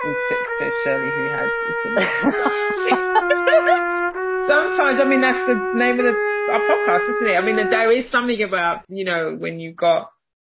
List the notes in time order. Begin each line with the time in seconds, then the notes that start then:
0.00 B4
0.47 A#4
2.32 G#4
2.77 F#4
3.20 F4
4.14 F#4
5.98 G#4
7.38 F#4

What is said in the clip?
Says Shirley, who has. sometimes, I mean, that's the name of the our podcast, isn't it? I mean, there is something about you know when you've got